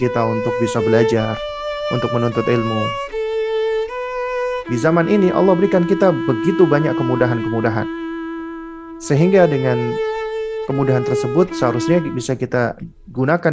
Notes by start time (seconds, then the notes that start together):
0.00 B4
0.77 A4
1.17 D5
2.31 C#5
3.11 A4
3.88 B4
4.65 E4
9.13 A4
10.70 G#4
11.49 E4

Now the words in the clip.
kita untuk bisa belajar, untuk menuntut ilmu. Di zaman ini Allah berikan kita begitu banyak kemudahan-kemudahan. Sehingga dengan kemudahan tersebut seharusnya bisa kita gunakan